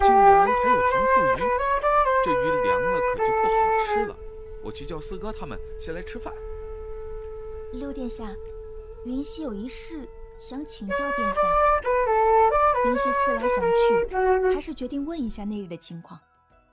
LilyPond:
\new Staff \with { instrumentName = "flute" } { \time 4/4 \tempo 4 = 132 g'4 b'4 c''4 b'8 cis''8 | d''8 c''8 b'2 a'4~ | a'8 gis'8 a'2.~ | a'1~ |
a'1~ | a'1 | cis''4 d''4 b'8 a'4 d''8 | b'8 cis''4 b'8 ais'4 fis'4 | }